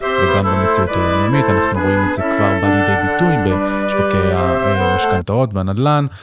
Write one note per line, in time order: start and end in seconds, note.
0.00 0.25 C4
0.00 0.42 G4
0.00 0.42 C5
0.00 0.42 E5
0.26 0.43 B3
0.42 0.87 A3
0.42 0.86 E4
0.42 0.86 A4
0.42 0.87 C5
0.86 1.31 G#3
0.86 1.73 E4
0.86 1.29 B4
0.86 1.30 D5
1.31 1.73 A3
1.31 1.75 A4
1.31 1.74 C5
1.73 2.16 B3
1.73 2.17 D4
1.73 2.18 G#4
1.73 2.16 B4
2.16 2.61 C#4
2.16 2.61 E4
2.16 3.49 A4
2.16 2.60 E5
2.61 3.91 D4
2.61 3.04 D4
2.61 3.48 F#5
3.04 3.48 D3
3.48 4.37 G3
3.48 4.35 B4
3.48 4.35 D5
3.91 4.76 G4
4.35 4.77 C4
4.35 5.21 C5
4.35 4.74 E5
4.74 4.99 B3
4.74 5.20 A4
4.74 5.18 F#5
5.00 5.21 A3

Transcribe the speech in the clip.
וגם במציאות היומיומית. אנחנו רואים את זה כבר בא לידי ביטוי בשווקי המשכנתאות והנדל"ן,